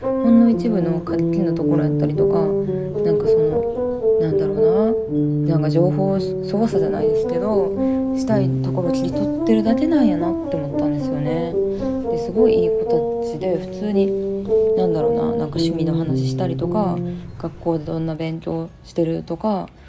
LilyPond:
\new Staff \with { instrumentName = "tuba" } { \time 4/4 \tempo 4 = 112 c'4 f4 e4 d4 | g4 fis8 gis8 a8 ais8 b8 a8 | g8 a4 d2 fis8~ | fis8 g8 a8 b8 g8 c'4 c8~ |
c8 c'8 d'8 e'8 c'8 d'8 e'8 cis'8 | d'8 c'8 b8 g8 c'8 ais8 a4 | ais4 fis4 g4 a4 | ais4 e4 c4 f4 | }